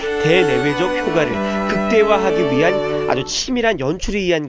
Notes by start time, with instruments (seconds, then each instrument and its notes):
0.00 cello D4, viola D4, violin A4 F#5
0.33 cello C#4
0.66 cello B3, violin B4
1.00 cello A3
1.29 cello G3, violin E5
1.96 cello A3, viola C#4, violin A4
2.28 violin D5
2.62 cello D3, viola F#4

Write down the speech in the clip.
대내외적 효과를 극대화하기 위한 아주 치밀한 연출에 의한